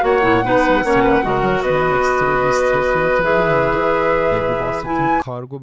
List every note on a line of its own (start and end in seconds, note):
0.00 0.43 A#3
0.00 0.20 F#4
0.00 0.44 C#5
0.00 1.62 F#5
0.21 0.41 E4
0.43 0.84 B3
0.43 0.83 D#4
0.43 0.84 B4
0.84 1.23 A#3
0.84 1.22 C#4
0.84 1.03 C#5
1.03 1.23 B4
1.22 1.41 G#3
1.22 3.22 F#4
1.22 1.64 A#4
1.41 1.61 F#3
1.62 3.22 B3
1.62 5.22 B4
1.62 3.22 D#5
3.22 5.22 E3
3.22 4.82 G#4
3.22 4.83 E5
4.84 5.22 E4
4.84 5.22 G#5